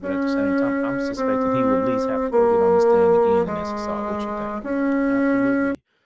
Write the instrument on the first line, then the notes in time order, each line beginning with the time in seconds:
bassoon
0.02 C#4
1.15 C4
2.31 A#3
3.46 G#3
4.63 C#4